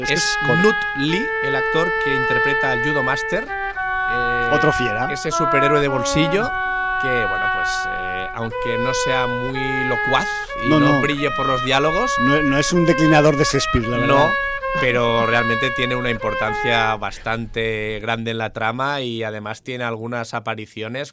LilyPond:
\new Staff \with { instrumentName = "oboe" } { \time 4/4 \tempo 4 = 113 gis'2 a'2~ | a'2~ a'8 g'8 fis'4~ | fis'2 e'4 cis'4 | fis'1 |
b'2 gis'4.~ gis'16 cis''16~ | cis''4 dis''4 cis''2 | c''4 cis''8 dis''8 cis''4. c''8 | cis''2~ cis''8 c''8 gis'4 | }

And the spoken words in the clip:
Es, Es Nut Lee, el actor que interpreta al Judo Master. eh, Otro fiera. Ese superhéroe de bolsillo que, bueno, pues eh, aunque no sea muy locuaz y No, no, no. brille por los diálogos, No, no es un declinador de Shakespeare, la verdad. no, pero realmente tiene una importancia bastante grande en la trama y además tiene algunas apariciones,